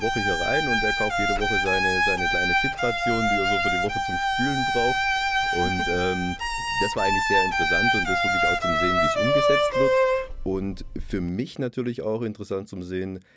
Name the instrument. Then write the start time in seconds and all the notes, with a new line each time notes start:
violin
0.00 G5
1.10 F5
1.40 G5
1.65 G#5
2.17 G5
2.77 F5
3.88 G5
6.38 A#5
6.97 A5
7.51 G5
8.05 F5
8.61 E5
9.15 D5
9.72 C5